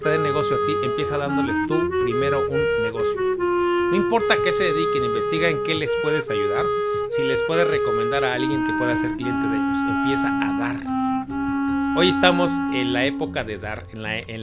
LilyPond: \new Staff \with { instrumentName = "clarinet" } { \time 4/4 \tempo 4 = 144 gis'2. cis'8 dis'8 | f'8 fis'8 gis'4 ais'4 gis'8 fis'8 | f'2 gis'2~ | gis'2 ais'4 gis'4~ |
gis'4 ais'4 gis'2 | dis'2 cis'2~ | cis'2 c'4 cis'4~ | cis'1 | }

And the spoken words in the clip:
te den negocio a ti? Empieza dándoles tú primero un negocio. No importa qué se dediquen, investiga en qué les puedes ayudar, si les puedes recomendar a alguien que pueda ser cliente de ellos. Empieza a dar. Hoy estamos en la época de dar, en la, en